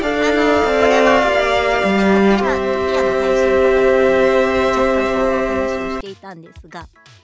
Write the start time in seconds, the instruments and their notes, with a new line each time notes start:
0.00 cello D4, viola A4, violin D5 F5
0.64 cello C4
1.22 cello A#3, viola G4
1.83 cello G3
2.40 cello C4, violin C5 E5